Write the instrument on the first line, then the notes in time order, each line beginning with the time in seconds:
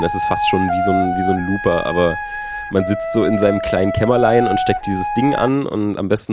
flute
0.00 G#5
0.68 F5
1.02 F#5
1.35 G#5
2.74 E5
4.10 F#5
4.81 G#5